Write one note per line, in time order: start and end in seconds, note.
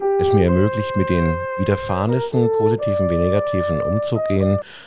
0.00 0.46 G4
0.46 2.07 C5
2.07 2.30 A#4
2.32 2.78 A4
2.78 4.15 D5
4.15 4.38 D#5
4.39 4.62 D5